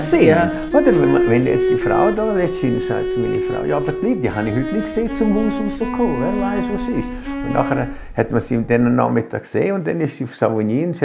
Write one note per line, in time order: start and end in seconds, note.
0.00 0.71 D#4
0.71 1.43 F4
1.43 1.79 F#4
1.79 2.16 F4
2.18 4.30 F#4
4.30 5.03 D#4
5.07 5.79 C#4
5.79 7.23 B3
7.23 7.96 C#4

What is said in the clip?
Sinn. Ja. Oder wenn, man, wenn jetzt die Frau da letztens sagt, meine Frau, ja, aber die, die habe ich heute nicht gesehen, zum Haus rausgekommen. Wer weiß, was ist. Und nachher hat man sie dann Nachmittag gesehen und dann ist sie auf Savognin, sie